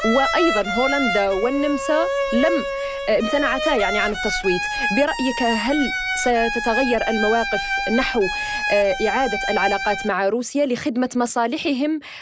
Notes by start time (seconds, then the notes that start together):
0.00 E5
0.63 F5
1.30 C#5
3.20 D#5
3.79 F5
4.13 F#5
4.43 G#5
5.07 A#5
5.69 F#5
6.34 G#5
6.97 G5
8.20 G#5
8.83 G5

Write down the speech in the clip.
وأيضا هولندا والنمسا لم امتنعتا يعني عن التصويت. برأيك هل ستتغير المواقف نحو آه، إعادة العلاقات مع روسيا لخدمة مصالحهم